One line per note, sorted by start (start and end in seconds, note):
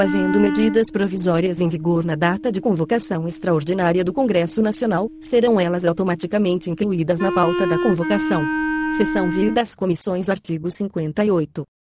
0.00 0.80 D4
0.80 7.17 D#4
7.17 7.97 F4
7.98 9.58 D#4